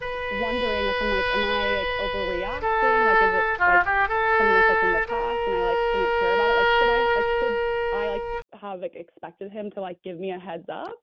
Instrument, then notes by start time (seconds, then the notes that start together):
oboe
0.00 B4
2.61 A4
3.58 F4
3.85 G4
4.08 A4
5.08 A#4